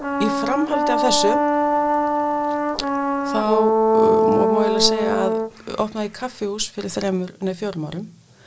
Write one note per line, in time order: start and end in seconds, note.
0.00 0.69 C#4
0.71 2.78 D4
2.79 3.45 C#4
3.45 5.51 A3